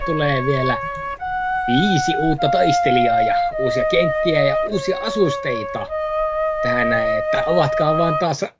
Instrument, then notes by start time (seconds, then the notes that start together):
flute
0.00 C#5
1.18 F#5
2.37 F5
3.51 D#5
4.71 C#5
5.87 D#5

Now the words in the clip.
tulee vielä viisi uutta taistelijaa ja uusia kenttiä ja uusia asusteita tähän näin, että avatkaa vaan taas